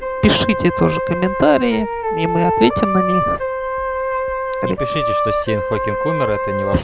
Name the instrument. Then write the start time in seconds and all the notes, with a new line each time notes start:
flute
0.00 C5
1.70 A#4
2.03 A4
2.69 D5
3.38 C5
4.76 D5
5.46 C5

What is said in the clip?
пишите тоже комментарии, и мы ответим на них. Не пишите, что Стивен Хокинг умер, это не вопрос.